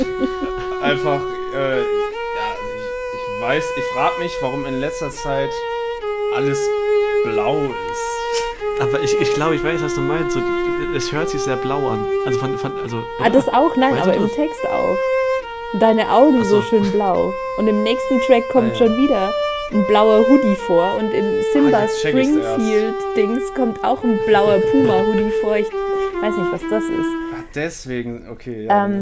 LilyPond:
\new Staff \with { instrumentName = "violin" } { \time 4/4 \tempo 4 = 70 fis'2 gis'8 ais'8 b'4~ | b'2 ais'4 gis'4~ | gis'4 ais'4 gis'4 f'4~ | f'4 g'2 ais'4~ |
ais'4 c''4 ais'2 | c''2 d''4 c''4 | ais'8 a'4. g'2 | a'2 g'8 f'8 e'4 | }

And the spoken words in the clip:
Einfach, äh, ja, also ich, ich weiß, ich frage mich, warum in letzter Zeit alles blau ist. Aber ich, ich glaube, ich weiß, was du meinst. So, es hört sich sehr blau an. Also von, von also. Ah, das auch? Nein, Weißt aber im das? Text auch. Deine Augen so so. schön blau. Und im nächsten Track kommt Ah, ja. schon wieder ein blauer Hoodie vor. Und im Simba Ah, ich's erst. Springfield-Dings kommt auch ein blauer Puma-Hoodie vor. Ich weiß nicht, was das ist. Ah, deswegen, okay, ja, Ähm.